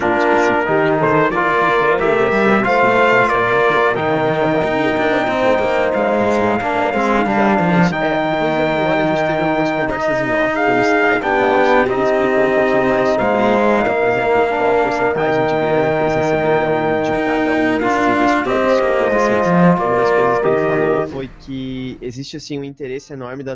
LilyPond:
<<
  \new Staff \with { instrumentName = "trumpet" } { \time 4/4 \tempo 4 = 91 ais'4. c''8 d''4 e''4 | f''4 d''4 g''2~ | g''4 f''2. | g''2. dis''4 |
f''4 g''4 dis''2 | f''2. g''4~ | g''2. f''4 | dis''2 d''4 dis''4 | }
  \new Staff \with { instrumentName = "horn" } { \time 4/4 f'4 g'8 a'8 ais'2 | c''4 ais'2. | c''2 ais'2~ | ais'1 |
gis'4 g'2. | c''4 ais'2.~ | ais'1 | c''2 ais'2 | }
  \new Staff \with { instrumentName = "trombone" } { \time 4/4 d'4 dis'4 f'4 g'4 | f'2 dis'2~ | dis'2 d'8 c'8 d'4 | dis'1~ |
dis'4 d'4 dis'2~ | dis'2 d'4 dis'4~ | dis'2. f'4 | g'4 f'2 g'4 | }
  \new Staff \with { instrumentName = "cello" } { \time 4/4 ais4 dis4 ais4 a8 g8 | a4 ais4 dis4 dis'8 d'8 | c'8 ais8 gis4 ais8 gis8 g8 f8 | dis2. dis'4~ |
dis'4 b4 c'2 | gis4 ais2 dis4~ | dis2 dis'4 d'4 | c'8 ais8 gis8 f8 ais4 dis4 | }
>>